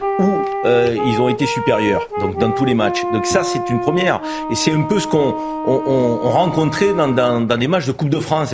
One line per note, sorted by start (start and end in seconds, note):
0.00 0.91 G4
0.94 1.37 G#4
1.37 2.06 A#4
2.10 2.31 G#4
2.31 2.76 G4
2.76 4.14 F4
4.16 7.39 D#4